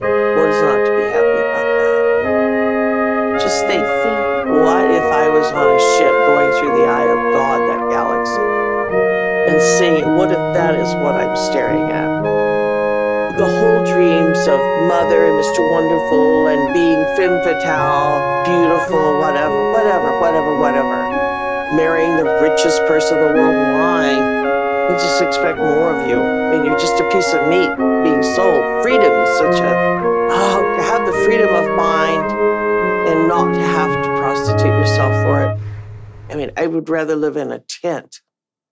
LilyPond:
<<
  \new Staff \with { instrumentName = "trumpet" } { \time 4/4 \tempo 4 = 54 dis''2. f''4 | dis''4 f''4 cis''4 d''4 | dis''4 fis''2 gis''4~ | gis''4 ais''2 gis''8 fis''8 |
gis''4 ais''2 gis''4 | fis''4 gis''4 f''4 fis''4 | f''4 dis''4 f''8 dis''8 cis''4 | dis''8 cis''8 c''4 cis''4 dis''4 | }
  \new Staff \with { instrumentName = "horn" } { \time 4/4 c''4 cis''4 dis''4. cis''8 | a'8 ais'8 c''4 ais'2~ | ais'2. c''4 | cis''1~ |
cis''1 | dis''2 cis''4 ais'4~ | ais'4 a'8 ais'8 c''4 ais'4~ | ais'4 gis'2. | }
  \new Staff \with { instrumentName = "trombone" } { \time 4/4 gis'4 ais'4 gis'2 | fis'4 f'2. | ais4 dis'2. | gis'2 fis'2 |
f'4 fis'2~ fis'8 f'8 | ais'4 gis'2 cis'8 dis'8 | f'8 cis'8 fis'4 f'2 | dis'2 cis'2 | }
  \new Staff \with { instrumentName = "tuba" } { \time 4/4 gis4 ais4 c'4 cis'4 | c'8 ais8 a4 ais4. gis8 | fis8 f8 dis8 f8 fis8 dis8 gis4 | f4 fis8 gis8 ais8 c'8 cis'4 |
cis4 fis8 gis8 ais8 b8 cis'4~ | cis'4 c'4 cis'4 ais8 c'8 | cis'4 c'8 ais8 a8 f8 ais8 gis8 | g4 gis8 fis8 f8 cis8 gis,4 | }
>>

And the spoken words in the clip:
What is not to be happy about that? Just Amazing. think what if I was on a ship going through the eye of God, that galaxy, and seeing it? What if that is what I'm staring at? The whole dreams of Mother and Mr. Wonderful and being femme fatale, beautiful, whatever, whatever, whatever, whatever. Marrying the richest person in the world. Why? They just expect more of you. I mean, you're just a piece of meat being sold. Freedom is such a, oh, to have the freedom of mind and not to have to prostitute yourself for it. I mean, I would rather live in a tent